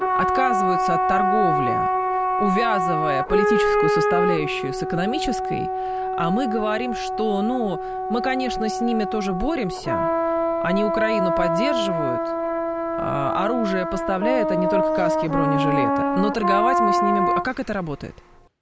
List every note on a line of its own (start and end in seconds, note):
0.00 3.27 F#4
3.29 4.37 G#4
4.37 9.83 F#4
9.85 14.19 E4
14.19 15.28 D#4
15.28 16.37 C#4
16.37 17.46 F4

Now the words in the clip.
отказываются от торговли, увязывая политическую составляющую с экономической, а мы говорим, что, ну, мы, конечно, с ними тоже боремся, они Украину поддерживают, а, оружие поставляют, а не только каски и бронежилеты. Но торговать мы с ними... А как это работает?